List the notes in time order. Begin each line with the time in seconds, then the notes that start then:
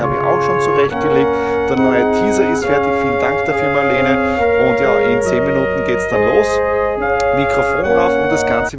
0.00 C#3 F4 G#4 C#5
0.88 A#3 C#4 A#4 F#5
1.74 C4 D#4 G#4
2.61 C#4 F5
3.50 G#4 C#5
3.95 C4
4.37 A#3 A#4
4.82 G#3
5.23 F#3 D#5
6.10 G#3 G#4 C5
6.97 C#4 C#5 F5
7.83 A#3 C#4 F#5
8.28 D#4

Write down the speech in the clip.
habe ich auch schon zurechtgelegt. Der neue Teaser ist fertig. Vielen Dank dafür, Marlene. Und ja, in 10 Minuten geht es dann los. Mikrofon rauf und das Ganze